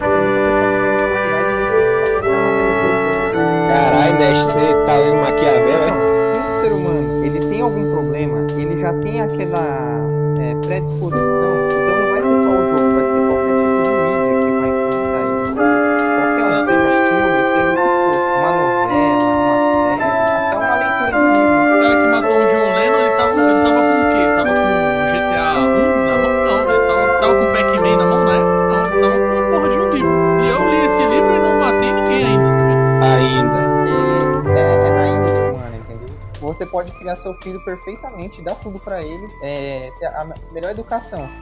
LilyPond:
<<
  \new Staff \with { instrumentName = "trumpet" } { \time 4/4 \tempo 4 = 54 d''2 e''4 fis''4 | e''2 fis''2~ | fis''2 d''4 e''4~ | e''2 f''4 g''4 |
a''4 ais''4 a''8 g''8 f''4 | e''4 f''4 g''4 e''4 | f''8 e''8 d''2 c''4 | b'4 a'2 g'4 | }
  \new Staff \with { instrumentName = "horn" } { \time 4/4 b'2 a'2~ | a'1~ | a'2 g'2~ | g'2 d''4 c''4~ |
c''4 d''4 e''4 d''4 | cis''4 d''2 c''4~ | c''2 b'4 g'8 a'8~ | a'8 g'4. fis'4 d'4 | }
  \new Staff \with { instrumentName = "trombone" } { \time 4/4 d'4 g'4 cis'4 d'4~ | d'4 cis'4 d'2~ | d'2. c'4~ | c'2 gis'4 g'4 |
f'2 e'4 f'8 g'8 | a'2 g'2 | f'8 g'8 a'4 g'4 e'8 d'8~ | d'4 e'4 d'8 c'8 b4 | }
  \new Staff \with { instrumentName = "tuba" } { \time 4/4 g4. a8 g8 fis8 e8 d8 | a2 d2~ | d2 b4 c'4~ | c'2 d'4 e'4 |
f'4 d'4 cis'4 d'4 | a4 d'4 b4 c'8 b8 | a8 g8 f4 g4 e8 fis8 | g4 c4 d4 g,4 | }
>>